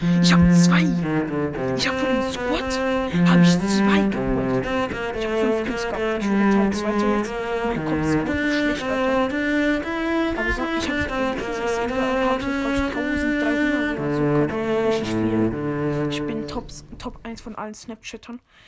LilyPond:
\new Staff \with { instrumentName = "cello" } { \time 4/4 \tempo 4 = 116 f2 dis8 d8 c8 c'8~ | c'8 b8 c'4 f4 g4 | c4 c'8 ais8 a4 ais8 a8 | g4 gis4 ais4 dis4 |
d'4 c'4 d'4 e'4 | f'8 e'8 d'8 c'8 ais4 c'4 | cis'4 d'2 d4 | a4 a,4 d2 | }